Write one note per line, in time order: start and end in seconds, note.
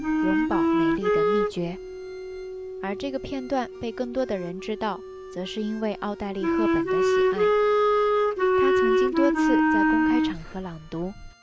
0.00 0.47 D#4
0.47 0.97 E4
1.01 1.49 G#4
1.49 6.40 F#4
6.40 6.84 E4
6.84 7.33 F#4
7.35 8.33 G#4
8.36 9.10 F#4
9.12 9.33 E4
9.33 10.31 D#4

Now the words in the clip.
《永葆美丽的秘诀》，而这个片段被更多的人知道，则是因为奥黛丽赫本的喜爱。他曾经多次在公开场合朗读。